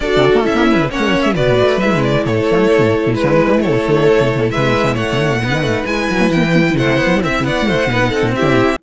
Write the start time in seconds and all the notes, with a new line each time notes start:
0.00 D4 F#4 A4 D5
0.43 C#4 E4 E5
0.69 B4
0.89 A#3 C#4 C#5 F#5
1.22 E5
1.33 B3 F#4 B4 D5
1.60 A3
1.79 G#3 E4 E5
2.03 D5
2.25 A3 A4 C#5
3.13 G#3 B4
3.60 A3 A4 C#5
4.50 G#3 B4 E5
4.94 A3 C#5 F#5
5.43 B3 D#4 B4
5.61 A3
5.85 G#3 E4 G#5
6.10 F#3
6.30 E3 G5
6.77 A3 C5 F#5
6.96 B3
7.22 C4 E5
7.43 B3 D5 F#5
7.66 A3 C5
7.88 B3 D#4 B4
8.09 C4 A4
8.35 E4 G4 E5